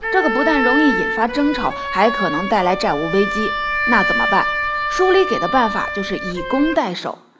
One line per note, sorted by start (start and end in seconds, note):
0.02 1.28 A4
1.28 1.69 B4
1.69 2.54 C#5
2.54 6.34 D5
6.35 6.76 C5